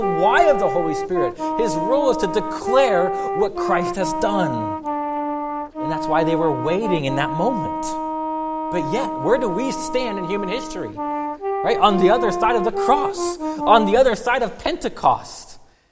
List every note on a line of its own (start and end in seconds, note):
0.00 1.08 G4
1.10 1.32 F4
1.35 2.62 D#4
2.62 3.49 G4
3.51 3.95 F4
3.95 4.81 D#4
4.81 5.68 D4
5.72 6.78 D#4
6.78 7.00 D4
7.02 10.93 D#4
10.93 11.37 D4
11.38 11.82 G4
11.83 12.70 F4
12.70 13.12 G4
13.12 13.34 F4
13.36 13.56 D#4
13.56 14.00 D4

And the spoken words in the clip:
why of the Holy Spirit. His role is to declare what Christ has done. And that's why they were waiting in that moment. But yet, where do we stand in human history? Right? On the other side of the cross, on the other side of Pentecost.